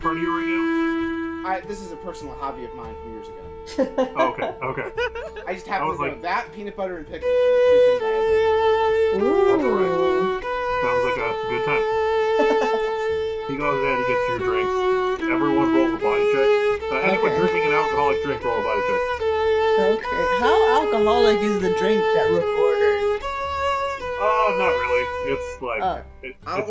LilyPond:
\new Staff \with { instrumentName = "violin" } { \time 4/4 \tempo 4 = 75 e'2 a'2~ | a'1~ | a'4 b'4 a'4. g'8 | fis'4 b'4 a'2~ |
a'4 b'4 fis'4 e'4 | gis'4 a'2 b'4 | a'4 b'8 a'8 gis'4 a'4 | gis'4 cis''4 b'2 | }